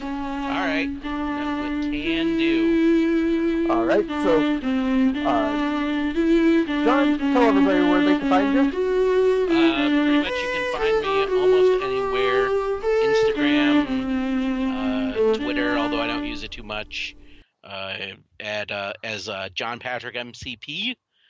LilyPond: \new Staff \with { instrumentName = "viola" } { \time 4/4 \tempo 4 = 117 cis'2 d'2 | e'1 | d'4 c'4 d'2 | e'4 d'4 cis'4 d'4 |
cis'4 fis'4. e'8 d'4 | b'4 a'8 g'8 fis'4 g'4~ | g'4 a'4 d'4 c'4~ | c'4. a8 d'2 | }